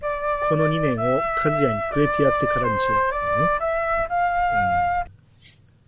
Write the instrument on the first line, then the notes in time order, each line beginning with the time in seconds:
flute
0.01 D5
0.96 E5
1.91 D5
2.63 C5
3.11 D5
3.59 E5
4.08 F5